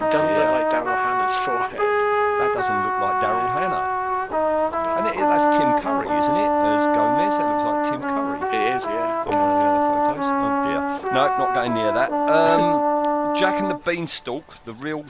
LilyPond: \new Staff \with { instrumentName = "trombone" } { \time 4/4 \tempo 4 = 139 dis'2 fis'2 | gis'2 fis'2~ | fis'2 dis'4 e'4 | d'4. cis'8 d'2~ |
d'2~ d'8 cis'4 fis'8~ | fis'8 e'4 d'2 cis'8~ | cis'4. fis'4. e'4 | d'1 | }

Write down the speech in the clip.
Doesn't dear. look like Daryl Hannah's forehead. that. Doesn't look like Daryl No. Hannah. No. And it, that's Tim Curry, isn't it? As Gomez, that looks like Tim Curry. It is, yeah. in one of the other photos. Oh dear. Nope, not going near that. Um, Jack and the Beanstalk, the real